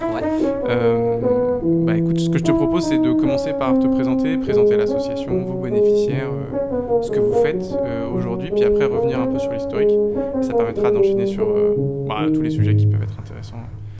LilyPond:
\new Staff \with { instrumentName = "tuba" } { \time 4/4 \tempo 4 = 148 e'8 dis'8 cis'8 b8 ais4 b4 | e2 e'4 dis'4 | cis'4 c'2 gis4 | cis'4 fis4 gis4 cis4 |
cis'8 b8 ais8 gis8 ais8 fis8 cis'4 | fis4 gis4 ais8 c'8 cis'4 | gis4 cis'8 c'8 ais8 gis8 g4 | gis4 cis4 dis4 gis,4 | }